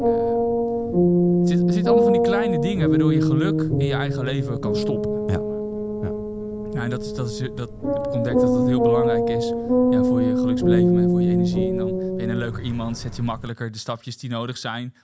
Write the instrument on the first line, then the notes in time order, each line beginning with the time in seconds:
tuba
0.00 A#3
0.92 F3
1.84 A#3
2.77 D#3
3.71 C#3
4.63 G#3
7.83 C#4
8.32 B3
8.77 A#3
9.68 B3
10.61 F3
11.54 F#3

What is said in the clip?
Ehm, het zit, het zit allemaal van die kleine dingen waardoor je geluk in je eigen leven kan stoppen. Ja. Zeg maar. Ja. Nou, en dat, is, dat, is, dat heb ik ontdekt dat dat heel belangrijk is ja, voor je geluksbeleving en voor je energie. En dan ben je een leuker iemand, zet je makkelijker de stapjes die nodig zijn